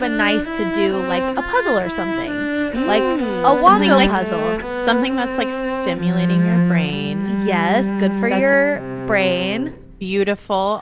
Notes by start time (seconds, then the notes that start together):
0.00 D4
0.44 E4
0.90 C4
1.36 F4
1.83 E4
2.26 D4
2.75 C4
3.19 B3
3.67 G3
4.14 A3
4.60 B3
5.07 C4
5.97 F3
6.91 G3
8.76 C3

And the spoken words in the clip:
been nice to do like a puzzle or something, like Mm, a Wongo like- puzzle. Something that's like stimulating your brain. Yes, good for That's- your brain. Beautiful,